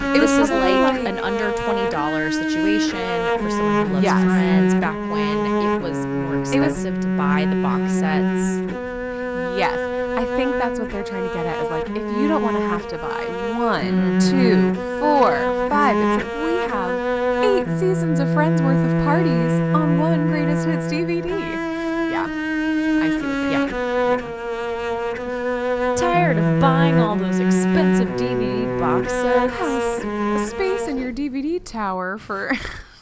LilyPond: \new Staff \with { instrumentName = "cello" } { \time 4/4 \tempo 4 = 62 cis'8 c'8 ais4 dis'4 ais8 gis8 | fis4 gis4 cis4 fis4~ | fis4 b2~ b16 ais8.~ | ais16 gis4 ais4 fis4 b8.~ |
b16 gis8 ais8 b4 e4.~ e16~ | e2 e'4 dis'4 | cis'8 b8 ais4 b4 e4 | fis4 b,4 b8 ais8 gis8 ais8 | }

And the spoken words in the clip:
It this was is like, like, an under twenty dollar situation for someone who loves Yes. Friends. Back when it was more expensive to buy the box sets. Yes. I think that's what they're trying to get at is like, if you don't want to have to buy one, Mm-hmm. two, four, five, it's like we have eight seasons of Friends worth of parties on one greatest hits DVD. Yeah. I see what they Yeah, mean. yeah. Tired of buying all those expensive DVD box Who sets? has a space in your DVD tower for.